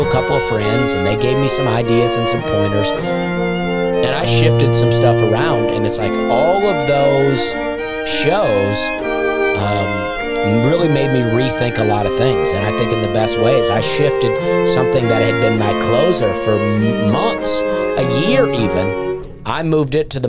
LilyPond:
<<
  \new Staff \with { instrumentName = "violin" } { \time 4/4 \tempo 4 = 100 fis''4 f''4 dis''4 cis''4 | dis''4 f''4. dis''8 d''4~ | d''2 f''2~ | f''4 g''4 gis''4 g''4 |
f''2 g''2 | dis''2 d''4 c''4~ | c''4 f''4 dis''4 cis''4 | dis''8 cis''8 c''4 cis''4 ais'4 | }
  \new Staff \with { instrumentName = "viola" } { \time 4/4 cis''2 c''4 ais'4~ | ais'2 a'4 f'4~ | f'2. ais'4~ | ais'2 c''4 g'4 |
c''4 ais'2. | c''2 ais'2 | a'4 ais'4 c''4 ais'4~ | ais'4 gis'2~ gis'8 fis'8 | }
  \new Staff \with { instrumentName = "horn" } { \time 4/4 ais'4 gis'4. fis'8 f'4 | dis'8 d'8 c'8 ais8 c'4 ais4~ | ais4 d'4 c'4 d'8 dis'8 | f'8 d'8 dis'2.~ |
dis'4 d'4 dis'4. f'8 | g'4 f'2 g'4 | f'1 | dis'2 cis'2 | }
  \new Staff \with { instrumentName = "double bass" } { \time 4/4 fis4 cis'4 gis4 ais4 | dis4 f2 ais,4~ | ais,4 ais4 a4 ais8 c'8 | d'8 ais8 dis'8 d'8 c'4 ais4 |
gis4 ais4 dis4 dis'8 d'8 | c'8 ais8 a4 ais4 dis4 | f4 cis'4 a4 ais8 gis8 | g4 gis8 fis8 f8 cis8 fis4 | }
>>